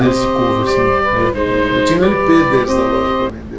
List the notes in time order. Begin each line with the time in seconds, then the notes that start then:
0.00 C4 G4 C5 D#5
0.66 G3 D5
1.02 B4
1.18 F4
1.34 G#3 D#4 C5
1.98 G3 G4 B4 D5
2.66 C4 C5 D#5